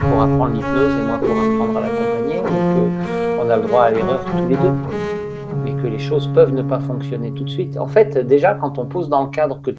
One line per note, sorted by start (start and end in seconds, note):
0.01 0.61 C#3
0.61 1.22 C#4
1.25 1.84 A3
1.84 2.45 A#3
2.48 3.04 F3
3.04 3.65 A#3
3.65 3.96 G#3
3.98 4.29 F#3
4.30 4.54 F3
4.54 4.85 C#3
4.90 5.51 G#3
5.51 9.77 C#3